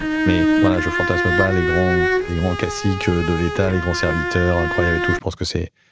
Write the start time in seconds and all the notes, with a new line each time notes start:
0.00 D#4
0.75 F4
1.48 F#4
2.20 G#4
3.70 F4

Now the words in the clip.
Mais voilà, je fantasme pas les grands, les grands classiques de l'État, les grands serviteurs incroyables et tout. Je pense que c'est